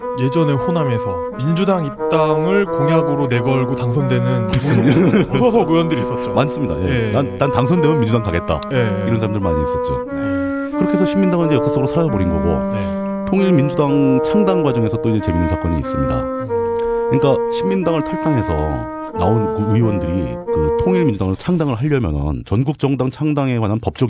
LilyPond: \new Staff \with { instrumentName = "bassoon" } { \time 4/4 \tempo 4 = 91 b2 gis4 dis4 | e4 b,4 fis4 fis,4 | b,2.~ b,16 b8 ais16~ | ais16 gis4 fis4 b4 cis'8.~ |
cis'16 d'4 d4 g4.~ g16~ | g16 f8. dis2 dis'4 | c'4 ais2 dis'4~ | dis'4 a4 f4 ais4 | }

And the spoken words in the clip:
예전에 호남에서 민주당 입당을 공약으로 내걸고 당선되는 무- 무소속 의원들이 있었죠. 많습니다. 예. 예. 난, 난 당선되면 민주당 가겠다. 예. 이런 사람들 많이 있었죠. 네. 예. 그렇게 해서 신민당은 이제 역사 속으로 사라져버린 거고 네. 통일민주당 창당 과정에서 또 이제 재밌는 사건이 있습니다. 음. 그러니까 신민당을 탈당해서 나온 그 의원들이 그 통일민주당을 창당을 하려면은 전국 정당 창당에 관한 법적